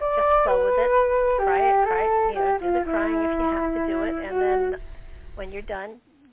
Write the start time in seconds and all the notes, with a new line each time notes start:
0.00 D5
0.47 B4
1.39 G4
1.85 A4
2.34 G4
2.60 F4
2.85 E4
4.27 F#4